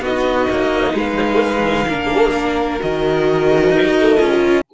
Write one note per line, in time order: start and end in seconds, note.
0.00 0.46 B3
0.00 1.88 D#4
0.00 0.93 F#4
0.00 0.97 D#5
0.50 0.93 A#3
0.93 1.85 G#3
0.93 1.87 B4
0.93 2.81 F5
1.87 2.80 A#3
1.87 2.79 D4
1.87 4.62 A#4
2.79 3.70 D#3
2.79 4.17 F#4
2.79 4.62 D#5
3.70 4.16 D#4
4.17 4.62 C#4
4.17 4.62 F4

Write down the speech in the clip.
É, daí, depois de 2012, foi um momento que eu